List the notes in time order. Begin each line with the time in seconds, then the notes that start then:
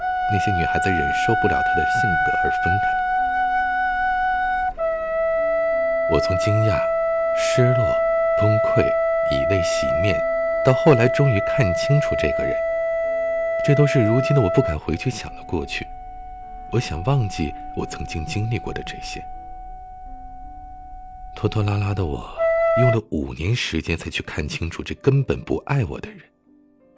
0.00 F#5
4.77 E5
14.75 F#5
22.36 E5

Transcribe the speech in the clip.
那些女孩子忍受不了他的性格而分开。我从惊讶、失落、崩溃、以泪洗面，到后来终于看清楚这个人，这都是如今的我不敢回去想的过去。我想忘记我曾经经历过的这些。拖拖拉拉的我，用了五年时间才去看清楚这根本不爱我的人。